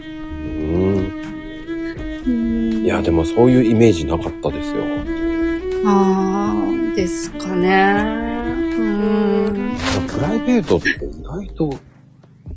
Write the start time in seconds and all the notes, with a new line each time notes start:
0.00 D#4
1.66 E4
1.98 D#4
2.23 E4
4.50 D4
5.05 E4
5.60 F#4
6.18 E4
7.32 D4
8.43 E4
8.99 A3
9.56 B3
9.81 C4
10.10 D4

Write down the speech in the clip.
うーん。うんいや、でもそういうイメージなかったですよ。あー、ですかね。うーん。プライベートって意外と、